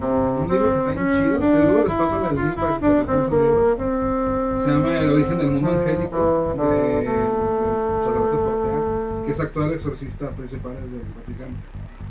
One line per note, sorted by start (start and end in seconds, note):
0.00 0.46 C3
0.48 0.94 C4
0.94 1.40 C#4
1.40 1.86 D4
1.87 2.34 E4
2.36 2.56 F4
2.56 2.79 E4
2.81 3.04 D4
3.07 3.30 C4
3.30 3.76 A#3
3.76 5.61 C4
5.61 6.08 F3
6.11 6.56 E3
6.56 7.02 D3
7.05 9.38 A3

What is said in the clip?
en un libro que está bien chido, luego les paso el link para que se vean esos libros. Se llama El origen del mundo angélico, del, del sacerdote Fortea, que es actual exorcista principal del Vaticano.